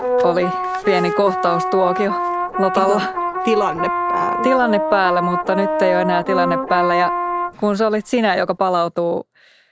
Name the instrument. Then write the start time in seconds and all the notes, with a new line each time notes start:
trombone
0.00 B3
0.41 F#4
0.83 G#4
1.25 F#4
2.08 F4
2.53 F#4
3.14 F4
3.34 F#4
3.77 F4
4.61 D#4
5.03 F4
5.46 D#4
6.25 C4
6.68 F4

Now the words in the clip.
oli pieni kohtaustuokio Lotalla. Tilanne päällä. Tilanne päällä, mutta nyt ei ole enää tilanne päällä. Ja kun se olit sinä, joka palautuu